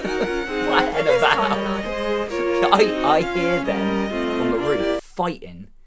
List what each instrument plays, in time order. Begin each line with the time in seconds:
0.00 cello D#4, viola F#4, violin A#4 F#5
0.24 cello C#4, viola F4
0.46 cello C4, viola D#4, violin G#4
0.90 cello A#3, viola A#4, violin C#5 F5
1.37 cello G3, violin D#5
1.83 cello G#3, viola G#4, violin C5
2.27 cello A#3, viola F4, violin A#4 C#5
2.74 cello C4, viola D#4, violin G#4 D#5
2.95 violin F#4
3.17 viola C#4, cello C#4, violin F4 F5
3.64 cello G3, violin A#4 D#5
4.10 cello A3, viola C4, violin F4
4.55 cello A#3, viola D4, violin D5
4.77 viola E4, violin G4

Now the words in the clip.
flapping at this about, time of night. Yeah, I I hear them on the roof fighting.